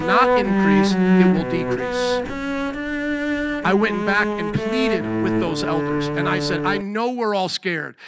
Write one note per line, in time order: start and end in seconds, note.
0.00 0.45 B3
0.45 0.90 G3
0.90 1.35 F#3
1.38 1.78 B2
1.78 2.24 B3
2.29 2.74 C#4
2.74 3.63 D4
3.63 4.54 G#3
4.56 5.00 A3
5.00 5.45 A2
5.45 6.81 D3